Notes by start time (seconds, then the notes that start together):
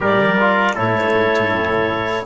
0.00 G3 G4 A#4 D5
0.40 F4
0.74 A3 E4 A4 C#5
1.48 A2